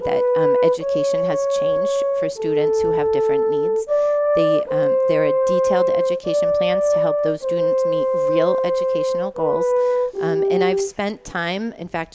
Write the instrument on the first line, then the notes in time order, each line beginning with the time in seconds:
horn
0.00 B4
0.79 C#5
2.36 A4
3.87 D5
4.67 C5
6.23 D5
7.41 C5
9.34 B4
10.13 G4